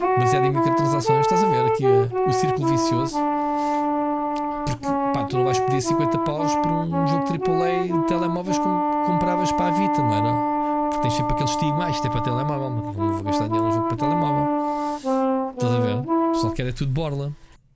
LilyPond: \new Staff \with { instrumentName = "saxophone" } { \time 4/4 \tempo 4 = 116 fis'4 e'4 a'4. g'8 | fis'4 e'4 d'2~ | d'4~ d'16 cis'4 fis'4 e'8.~ | e'16 d'4 cis'4 fis'4 e'8.~ |
e'16 d'2.~ d'8.~ | d'1~ | d'4 e'8 d'8 e'4 d'4~ | d'4 c'4 b4 e'4 | }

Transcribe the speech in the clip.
baseado em microtransações. Estás a ver aqui a, o círculo vicioso. Porque pá, tu não vais pedir 50 paus por um jogo AAA de telemóveis como compravas para a Vita, não era? Porque tens sempre aquele estigma, ah, isto é para telemóvel, mas não vou gastar dinheiro num jogo para telemóvel. Estás a ver? O pessoal quer é tudo borla,